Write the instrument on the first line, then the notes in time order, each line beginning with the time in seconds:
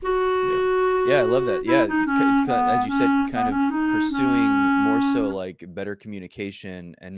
clarinet
0.02 F#4
1.65 E4
1.87 D#4
2.05 C#4
2.46 B3
2.86 C#4
3.32 B3
3.50 C#4
3.70 D#4
4.09 C#4